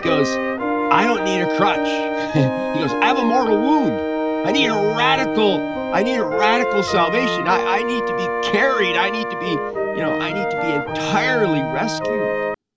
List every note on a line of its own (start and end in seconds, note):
0.00 0.60 C4
0.00 0.57 G4
0.00 0.58 C5
0.00 0.58 D#5
0.58 1.15 D4
0.58 1.16 F4
0.58 2.29 A#4
0.58 1.14 F5
1.14 1.72 D#4
1.14 2.87 D#4
1.14 2.28 G5
1.73 2.30 D4
2.28 2.87 C4
2.28 2.87 C5
2.28 3.41 G#5
2.87 3.44 D4
2.87 3.44 F4
2.87 5.72 A#4
3.41 4.57 D#4
3.41 6.32 D#4
3.41 6.26 G5
4.57 5.14 D#3
5.17 5.45 D#4
5.45 5.73 D4
5.72 6.02 C4
5.72 6.87 C5
6.02 6.28 A#3
6.28 6.86 A3
6.28 9.73 F4
6.28 6.87 F5
6.87 7.46 F3
6.87 7.14 A#4
6.87 7.44 D#5
7.14 7.42 A4
7.42 9.43 A#3
7.42 11.99 A#4
7.42 9.72 D5
9.43 9.72 G#3
9.73 10.01 G3
9.73 10.55 D#4
9.73 10.29 D#5
10.01 10.28 D#3
10.28 10.85 A#3
10.28 10.86 F5
10.55 10.84 D4
10.86 12.01 D#3
10.86 12.54 D#4
10.86 12.00 G5
11.99 12.54 G#3
11.99 12.54 C5
11.99 12.54 D#5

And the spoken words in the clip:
goes, I don't need a crutch. he goes, I have a mortal wound. I need a radical, I need a radical salvation. I, I need to be carried. I need to be, you know, I need to be entirely rescued.